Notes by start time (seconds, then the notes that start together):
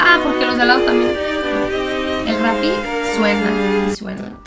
0.00 B3 D#4 F#4 D#5
0.58 A#3 F4 G#4 D5
1.13 D#4 G4
1.41 B3 D4
1.69 C4 D#4 D#5
2.25 G#3 C5 F5
2.82 A#3 D4 A#4
3.12 G#3
3.38 G3 G#4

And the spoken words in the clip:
Ah, porque los de al lado también. No. El Rappi suena y suena